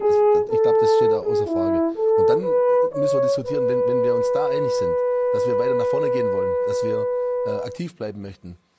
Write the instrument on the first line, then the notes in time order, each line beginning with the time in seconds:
horn
0.00 G#4
0.48 A4
1.22 G#4
1.46 E4
1.95 A4
2.42 B4
2.91 C#5
3.44 B4